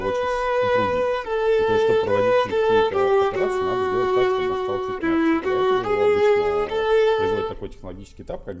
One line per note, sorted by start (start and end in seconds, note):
0.00 1.24 B4
1.24 2.07 A4
2.07 2.48 B4
2.50 2.92 A4
2.92 3.34 G4
3.34 5.00 F#4
5.00 5.42 E4
5.44 5.84 F#4
5.84 6.67 G#4
6.69 7.52 A4